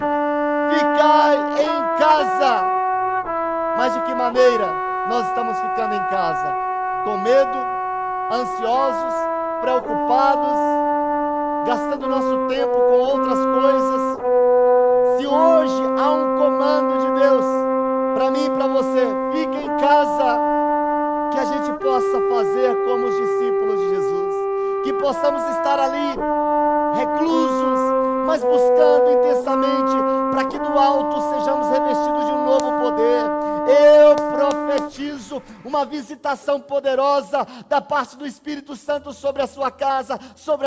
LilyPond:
\new Staff \with { instrumentName = "trombone" } { \time 4/4 \tempo 4 = 55 d'4. e'8 fis'4 e'4 | fis'1 | e'4 d'2 c'8 b8 | c'4 b4 c'2~ |
c'2 d'2 | g'2. e'4 | d'4 c'4 b4 c'4 | d'1 | }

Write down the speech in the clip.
Ficai em casa. Mas de que maneira nós estamos ficando em casa? Com medo, ansiosos, preocupados, gastando nosso tempo com outras coisas. Se hoje há um comando de Deus, para mim e para você, fica em casa, que a gente possa fazer como os discípulos de Jesus, que possamos estar ali reclusos, mas buscando intensamente para que do alto sejamos revestidos de um novo poder. Eu profetizo uma visitação poderosa da parte do Espírito Santo sobre a sua casa, sobre